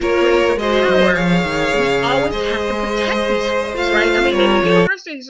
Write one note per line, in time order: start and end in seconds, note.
0.00 0.56 A#3
0.00 0.56 F4
0.00 0.58 A#4
0.00 0.58 C#5
0.56 0.84 G#3
0.56 1.15 F#4
0.56 1.13 C5
0.56 1.15 D#5
0.88 1.15 F#3
1.13 1.43 F3
1.13 3.74 G#4
1.13 2.29 C#5
1.13 2.30 F5
1.43 1.72 D#3
1.74 2.31 C#3
2.30 3.74 G#3
2.30 4.33 C5
2.30 3.74 D#5
3.74 4.32 A3
3.74 4.87 F4
3.74 4.31 F5
4.31 4.61 G3
4.31 4.62 A#4
4.31 4.87 C#5
4.62 4.87 F3
4.62 4.87 A4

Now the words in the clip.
degrees of power, we always have to protect these folks, right? I mean, and the universities